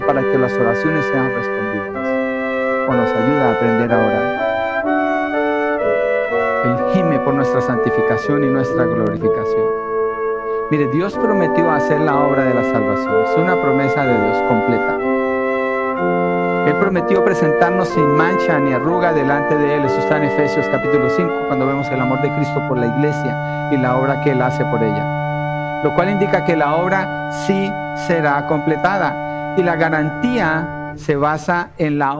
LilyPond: <<
  \new Staff \with { instrumentName = "trumpet" } { \time 4/4 \tempo 4 = 62 d''2 e''4 fis''4 | g''4 fis''4 e''4 d''4~ | d''4. cis''2 d''8~ | d''8 e''4 f''2 e''8~ |
e''8 f''4 d''4 c''4 d''8~ | d''8 e''4. f''4. fis''8~ | fis''1~ | fis''1 | }
  \new Staff \with { instrumentName = "horn" } { \time 4/4 b'2 c''2 | d''8 e''4 d''4 cis''4 b'8 | a'8 b'4 a'2 g'8~ | g'4. a'4 g'4.~ |
g'8 a'4 f'2~ f'8~ | f'8 ais'4 a'2~ a'8~ | a'1~ | a'1 | }
  \new Staff \with { instrumentName = "trombone" } { \time 4/4 g'2. a'4 | g'8 e'8 fis'8 a'8 b'8 fis'4.~ | fis'8 e'2. d'8~ | d'8 c'2 d'4 c'8~ |
c'4. ais4 c'4 d'8~ | d'4. cis'4 d'4.~ | d'1~ | d'1 | }
  \new Staff \with { instrumentName = "tuba" } { \time 4/4 g2 c'4 b8 a8 | b8 cis'8 d'4 gis8 ais8 b4 | a8 gis8 e8 a2 b8~ | b8 c'4 a4 b4 c'8~ |
c'8 f4 ais4 a4 ais8~ | ais8 g4 a4 d4.~ | d1~ | d1 | }
>>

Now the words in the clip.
para que las oraciones sean respondidas o nos ayuda a aprender a orar. Él gime por nuestra santificación y nuestra glorificación. Mire, Dios prometió hacer la obra de la salvación. Es una promesa de Dios completa. Él prometió presentarnos sin mancha ni arruga delante de Él. Eso está en Efesios capítulo 5, cuando vemos el amor de Cristo por la iglesia y la obra que Él hace por ella. Lo cual indica que la obra sí será completada. Y la garantía se basa en la